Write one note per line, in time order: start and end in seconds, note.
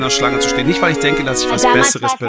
0.00 1.28 C#4
0.00 0.31 C#4
0.00 0.62 G#4
0.00 0.64 F5
0.31 0.62 B3
0.64 1.28 A#3
0.64 0.95 A#4
0.64 0.95 F#5
0.95 1.26 G#4
0.95 1.24 F5
1.24 1.88 B3
1.24 1.58 D#4
1.24 1.58 F#4
1.24 1.86 D#5
1.58 1.88 F4
1.58 1.88 G#4